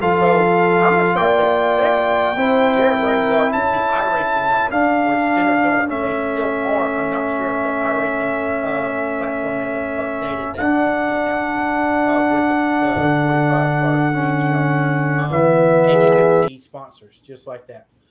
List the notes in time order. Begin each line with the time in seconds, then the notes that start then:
0.00 F3 F4 A4 F5
1.15 A#3 D5 G5
2.36 C4 E4 C5
2.98 A#4
3.52 C#4 A4 A5
4.71 D4 F5
5.86 A3 C#4 E5
10.57 D4 F#5
12.95 D3
14.12 C#4
15.29 E3 B3 E5
15.90 G#4